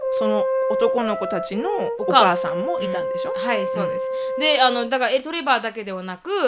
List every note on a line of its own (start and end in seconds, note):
0.00 0.98 C5
0.98 1.48 E5
1.52 1.98 A#4
1.98 4.93 C5